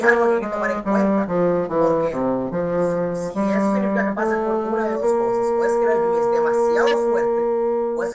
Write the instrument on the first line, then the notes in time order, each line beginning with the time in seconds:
bassoon
0.01 A#3
0.41 G#3
0.84 G3
1.27 F3
1.68 E3
2.11 C3
2.50 F3
3.33 G3
4.16 A3
5.00 A#3